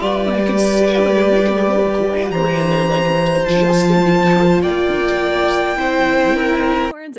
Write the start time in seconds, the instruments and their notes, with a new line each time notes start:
0.00 cello G3, viola G4, violin B4 D5
2.30 cello E3, violin C5 A#5
3.45 cello F3, viola F4, violin A5
4.62 cello A#3, violin D5 G5
5.76 cello C4, viola E4, violin C5
6.36 violin A#4